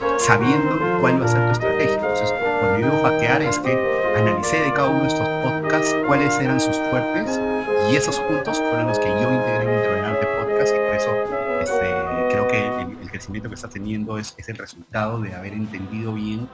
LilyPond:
<<
  \new Staff \with { instrumentName = "trumpet" } { \time 4/4 \tempo 4 = 149 cis''4 c''2 ais'4 | dis''4 f''2 g''4~ | g''8 f''8 dis''2 d''4 | g''2 dis''4 f''4 |
g''2 gis''2~ | gis''4 g''4 gis''2 | dis''4 e''4 dis''2 | e''4 fis''4 dis''2 | }
  \new Staff \with { instrumentName = "horn" } { \time 4/4 c''8 ais'4. a'4 f'4 | ais'4 c''4 ais'2~ | ais'4 c''2 ais'4~ | ais'1~ |
ais'2 gis'4 c''4 | cis''8 c''8 ais'4 c''2~ | c''4 cis''4 c''2 | cis''2 b'2 | }
  \new Staff \with { instrumentName = "trombone" } { \time 4/4 cis'8 f'8 fis'8 c'8 f'8 dis'8 d'4 | dis'2 d'4 dis'4~ | dis'8 f'8 g'4 f'2 | dis'2 g'4 f'4 |
dis'2. gis'4~ | gis'4 dis'2. | gis'1~ | gis'4 fis'2. | }
  \new Staff \with { instrumentName = "tuba" } { \time 4/4 ais4 dis4 f4 ais,4 | g4 gis4 ais4 dis4 | dis'8 d'8 c'8 ais8 gis8 f8 ais4 | dis2 dis'4 d'4 |
dis'2 c'4 gis4 | cis'4 dis'4 gis2~ | gis4 cis'4 gis2 | cis'8 b8 ais4 b2 | }
>>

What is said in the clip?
sabiendo cuál va a ser tu estrategia. Entonces, cuando yo digo hackear es que analicé de cada uno de estos podcasts cuáles eran sus fuertes y esos juntos fueron los que yo integré en de Podcast y por eso este, creo que el, crecimiento que está teniendo es, el resultado de haber entendido bien